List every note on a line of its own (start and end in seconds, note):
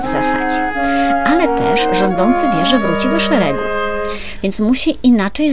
0.00 0.69 C4
0.00 0.71 D#4
0.00 1.43 G#4
0.00 0.37 G#5
0.37 0.72 F#5
0.73 1.75 C#4
0.73 1.41 C#4
0.73 1.42 F5
1.41 2.10 A#3
1.41 1.77 A#4
1.41 2.10 F#5
1.75 2.10 D#4
1.75 2.09 C5
2.09 2.80 G#3
2.09 2.46 F4
2.09 3.47 C#5
2.09 2.78 F5
2.46 2.79 C#4
2.78 3.49 G3
2.78 3.48 A#4
2.78 4.16 D#5
3.47 4.18 G#3
3.47 4.18 G#4
3.47 4.16 C5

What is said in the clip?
w zasadzie. Ale też rządzący wie, że wróci do szeregu, więc musi inaczej